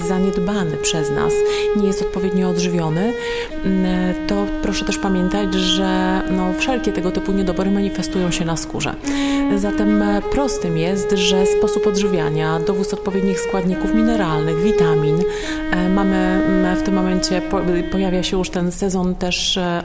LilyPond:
\new Staff \with { instrumentName = "viola" } { \time 4/4 \tempo 4 = 103 gis'1~ | gis'4 ais'4 dis'2~ | dis'1~ | dis'2.~ dis'8 cis'8~ |
cis'8 dis'4 gis'2~ gis'8~ | gis'2~ gis'8 ais'4 dis'8~ | dis'8 gis'2 dis'4.~ | dis'1 | }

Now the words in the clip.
zaniedbany przez nas, nie jest odpowiednio odżywiony, to proszę też pamiętać, że no, wszelkie tego typu niedobory manifestują się na skórze. Zatem e, prostym jest, że sposób odżywiania, dowóz odpowiednich składników mineralnych, witamin. E, mamy w tym momencie, pojawia się już ten sezon też e,